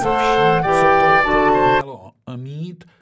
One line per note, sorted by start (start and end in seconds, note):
0.00 0.59 A3
0.00 0.61 A4
0.00 0.62 C5
0.00 0.62 F#5
0.62 1.24 E3
0.62 1.23 G4
0.62 1.51 D5
0.62 1.22 G5
1.23 1.81 D3
1.23 1.81 F#4
1.23 1.81 A5
1.53 1.81 C5